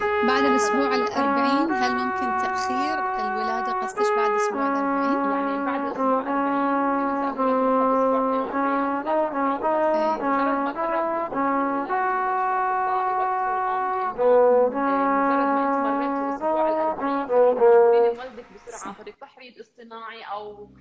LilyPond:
\new Staff \with { instrumentName = "trombone" } { \time 4/4 \tempo 4 = 106 gis'2 cis'4 fis'4~ | fis'2. gis'4 | cis'2~ cis'8 c'8 cis'4~ | cis'4 c'2 cis'4 |
dis'8 cis'8 dis'4 cis'4 e'4 | cis'4 fis'2.~ | fis'4 b4 cis'2~ | cis'4 dis'4 cis'8 b8 ais4 | }